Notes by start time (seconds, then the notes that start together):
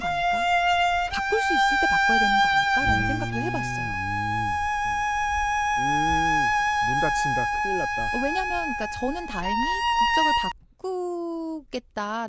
0.00 F5
1.10 G5
3.31 G#5
9.42 A#5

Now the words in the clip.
거 아닐까? 바꿀 수 있을 때 바꿔야 되는 거 아닐까라는 생각도 해봤어요. 음. 음, 문 닫힌다. 큰일 났다. 어, 왜냐면, 그니까 저는 다행히 국적을 바꾸겠다,